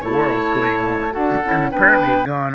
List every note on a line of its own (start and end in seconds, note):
0.00 1.15 A3
0.00 1.11 E4
0.00 1.13 C#5
0.00 1.13 A5
1.11 1.43 D4
1.11 1.39 F#4
1.11 1.70 A4
1.11 1.70 F#5
1.44 1.72 C#4
1.44 1.71 E4
1.71 2.25 B3
1.71 2.25 D4
1.71 2.25 B4
1.71 2.25 G5